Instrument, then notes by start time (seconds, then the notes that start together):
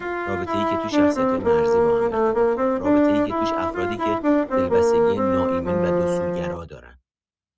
bassoon
0.00 F4
0.46 E4
0.91 D4
1.14 C4
1.43 A#3
2.11 A3
2.34 A#3
2.56 C4
2.83 D4
3.29 E4
3.73 F4
3.97 E4
4.22 D4
4.50 C4
4.69 A#3
5.15 C4
5.64 F3